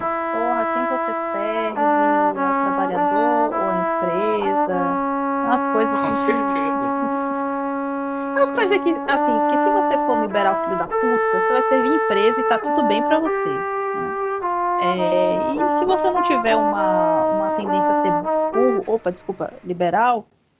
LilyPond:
\new Staff \with { instrumentName = "trombone" } { \time 4/4 \tempo 4 = 102 e'2. d'4 | cis'4 d'4 e'4. d'8 | cis'1~ | cis'2.~ cis'8 d'8~ |
d'4. e'4 a'4.~ | a'4. d'4 g'4.~ | g'8 f'4 dis'4 d'8 dis'8 f'8 | d'8 dis'4. d'4 dis'8 g'8 | }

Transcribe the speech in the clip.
Porra, quem você serve? É o trabalhador ou a empresa? É umas coisas assim. Com certeza. é umas coisas que, assim, que se você for liberar o filho da puta, você vai servir empresa e tá tudo bem para você. Né? É, e se você não tiver uma, uma tendência a ser burro, opa, desculpa, liberal,